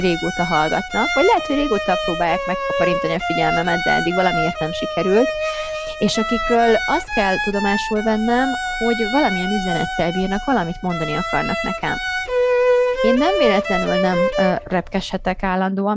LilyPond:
\new Staff \with { instrumentName = "violin" } { \time 4/4 \tempo 4 = 132 fis''2 f''4 dis''4~ | dis''4 cis''2 f''4 | fis''4 f''4 dis''2~ | dis''4. e''4 fis''4 gis''8~ |
gis''8 a''4 fis''2~ fis''8~ | fis''1 | e''2 fis''4 b'4~ | b'8 c''8 d''4 e''8 d''8 c''8 d''8 | }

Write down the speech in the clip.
régóta hallgatnak, vagy lehet, hogy régóta próbálják megkaparintani a figyelmemet, de eddig valamiért nem sikerült, és akikről azt kell tudomásul vennem, hogy valamilyen üzenettel bírnak, valamit mondani akarnak nekem. Én nem véletlenül nem repkeshetek állandóan,